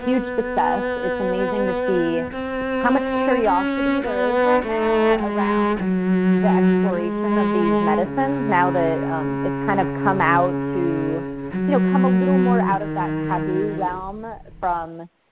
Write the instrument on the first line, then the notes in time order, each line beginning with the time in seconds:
cello
0.00 B3
2.31 C4
3.45 C#4
4.05 B3
4.63 A3
5.19 G#3
5.80 F#3
6.93 G#3
8.04 C#3
11.53 F#3
12.71 D#3